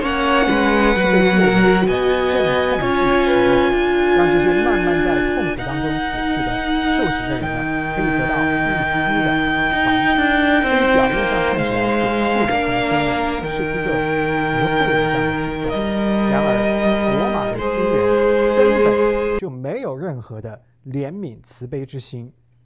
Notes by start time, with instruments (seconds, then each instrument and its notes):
0.00 cello A#3, viola C#4, violin C#5 F#5
0.48 cello G#3, violin B4
0.95 cello F#3, viola F#4
1.38 violin A#4
1.87 cello B3, violin D#5 G#5
2.80 cello C#4, viola F4, violin C#5
3.26 violin B4
3.71 cello D4, violin A#4
5.57 cello D#4, viola D#4, violin F#5
7.41 cello D#3, violin G5
9.72 cello D#4
10.17 cello D4
10.63 cello C4, violin C5
11.13 cello A#3
11.56 cello G#3, violin F5
12.49 cello A#3, viola D4, violin A#4
13.40 cello D#3, viola D#4, violin G5
15.69 cello G3, violin D#5
17.54 cello G#3, violin G#4 C5